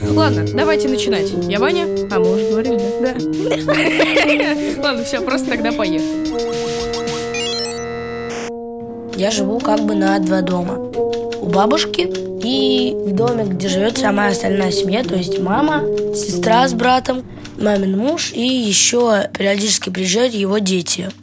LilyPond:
\new Staff \with { instrumentName = "tuba" } { \time 4/4 \tempo 4 = 114 gis,4 gis4 g8 f8 g4 | a4 ais4 dis4 dis'4 | d'4 cis'4 c'8 d'8 dis'4 | ais1~ |
ais4.~ ais16 c'8 d'8 dis'4 cis'16~ | cis'16 b8 ais4 gis4 fis4 gis16~ | gis4 cis4 cis'8 c'8 ais8 gis8 | g8 f8 g8 dis8 gis4 f4 | }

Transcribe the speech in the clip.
Ладно, давайте начинать. Я Ваня. А, мы уже говорили, да? Да. Ладно, все, просто тогда поехали. Я живу как бы на два дома. У бабушки и в доме, где живет вся моя остальная семья, то есть мама, сестра с братом, мамин муж и еще периодически приезжают его дети.